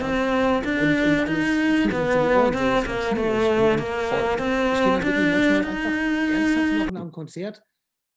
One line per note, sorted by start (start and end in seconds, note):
0.00 0.62 C4
0.64 1.26 D4
1.26 1.89 D#4
1.91 2.53 B3
2.53 2.84 C4
2.86 3.16 A#3
3.16 3.78 A3
3.78 4.38 A#3
4.38 5.01 C4
5.02 5.63 D4
5.63 6.88 D#4